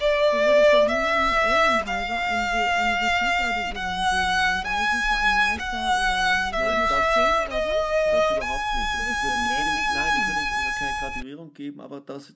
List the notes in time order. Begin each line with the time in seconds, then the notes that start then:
0.00 D5
0.88 E5
1.86 F5
3.74 F#5
4.64 G#5
5.59 F#5
6.52 E5
7.50 D#5
8.40 G#5